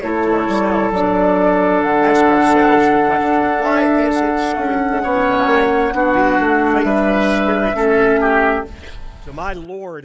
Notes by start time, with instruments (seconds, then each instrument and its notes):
0.00 bassoon A3, clarinet E4, oboe A4, flute C#5
0.47 bassoon G3
0.91 bassoon F#3, clarinet D4, flute D5
1.82 bassoon D3, flute F#5
3.21 bassoon D4
3.63 flute E5
4.13 flute F#5
4.57 bassoon C#4
5.02 bassoon B3, clarinet C#4, oboe C#5
5.46 bassoon A#3
5.92 bassoon B3, clarinet D4, oboe F#4
6.39 bassoon A3
6.82 bassoon G3, oboe B4, flute E5
7.73 bassoon A3, clarinet C#4, oboe A4
8.20 oboe G4